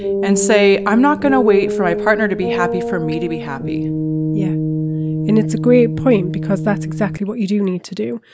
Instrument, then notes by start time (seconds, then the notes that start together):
tuba
0.00 G3
1.22 G#3
2.41 A#3
3.59 D#3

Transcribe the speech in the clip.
and say, I'm not going to wait for my partner to be happy for me to be happy? Yeah. And it's a great point because that's exactly what you do need to do.